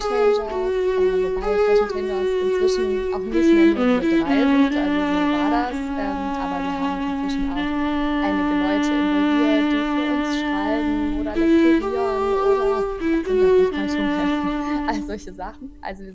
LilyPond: \new Staff \with { instrumentName = "viola" } { \time 4/4 \tempo 4 = 127 gis'4 fis'2 gis'4 | fis'2. e'4 | b8 e'8 cis'4 d'2 | cis'1 |
d'1~ | d'1 | e'4 g'2~ g'8 e'8 | fis'4 d'2. | }